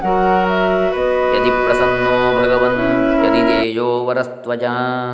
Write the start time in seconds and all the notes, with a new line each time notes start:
0.00 F#3 F#4 A#4 F#5
0.48 E5
0.91 B3 B4 D#5
2.75 C#4 E4 E5
3.17 A#4